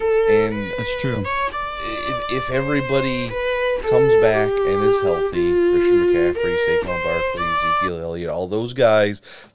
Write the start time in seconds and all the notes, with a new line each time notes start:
0.00 A4
0.51 B4
1.24 C#5
1.52 D5
2.52 C5
3.29 B4
3.83 A4
4.33 G4
5.33 F4
6.35 A#4
6.87 C5
7.37 D5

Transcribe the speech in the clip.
And that's true if if everybody comes back and is healthy, Christian McCaffrey, Saquon Barkley, Ezekiel Elliott, all those guys, if